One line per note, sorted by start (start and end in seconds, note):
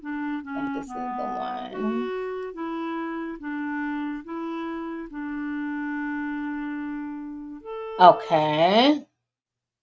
0.00 0.42 D4
0.42 0.85 C#4
0.85 1.70 B3
1.70 2.53 F#4
2.53 3.38 E4
3.39 4.23 D4
4.24 5.08 E4
5.10 7.61 D4
7.61 8.44 A4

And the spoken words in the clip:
I think this is the one. Okay.